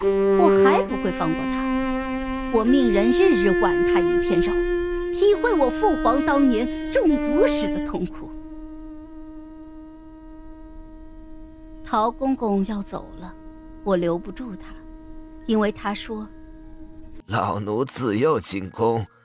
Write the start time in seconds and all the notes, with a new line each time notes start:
0.01 G3
0.89 C4
2.66 F4
5.31 D#4
7.06 D4
7.94 D#4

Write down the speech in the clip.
我还不会放过他，我命人日日剜他一片肉，体会我父皇当年中毒时的痛苦。陶公公要走了，我留不住他，因为他说：“老奴自幼进宫